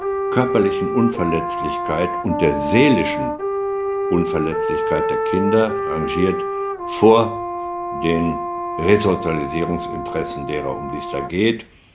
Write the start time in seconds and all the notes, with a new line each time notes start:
0.00 G4
1.15 F4
2.25 D4
3.38 G4
4.51 A4
5.67 G4
6.77 F4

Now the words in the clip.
körperlichen Unverletzlichkeit und der seelischen Unverletzlichkeit der Kinder rangiert vor den Resozialisierungsinteressen derer, um die es da geht.